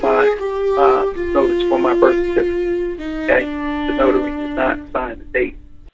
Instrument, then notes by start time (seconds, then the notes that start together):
viola
0.00 G#4
0.39 G4
1.15 F4
2.98 D#4
3.37 D4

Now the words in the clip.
my uh, notice for my birth certificate. Okay, the notary did not sign the date,